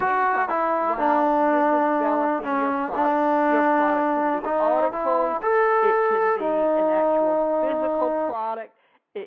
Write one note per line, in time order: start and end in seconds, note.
0.00 0.48 F#4
0.49 0.97 E4
0.97 2.43 D4
2.43 2.92 C#4
2.95 4.42 D4
4.44 4.92 D#4
4.92 5.41 E4
5.42 6.39 A4
6.39 8.33 D#4